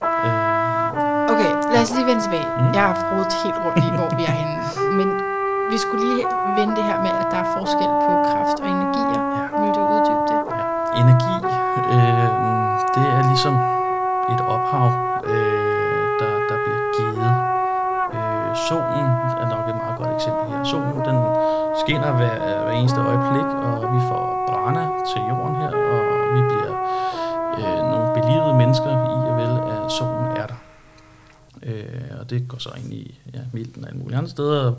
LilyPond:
\new Staff \with { instrumentName = "trombone" } { \time 4/4 \tempo 4 = 63 e'4 d'4 e'2~ | e'4 g'4. fis'8 e'4 | d'4 cis'4 d'4 e'4 | fis'1 |
gis'2 fis'4 e'4~ | e'4 dis'8 cis'8 dis'4 e'8 dis'8 | cis'4 fis'2 gis'4 | fis'8 e'8 dis'2. | }